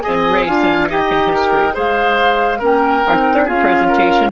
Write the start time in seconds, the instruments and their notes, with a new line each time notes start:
0.00 clarinet G#4, oboe D#5, flute G#5
0.06 bassoon C4
0.45 bassoon D4, clarinet F4, oboe F5
0.89 bassoon D#4, clarinet G4, oboe D#5, flute G5
1.33 oboe A#4
1.72 bassoon G#3, clarinet G#4, oboe C5, flute F5
2.58 bassoon A#3, clarinet C#4, oboe A#4, flute G5
3.06 bassoon C4, clarinet D#4
3.44 bassoon C#4, clarinet F4, oboe G#4, flute F5
3.88 oboe A#4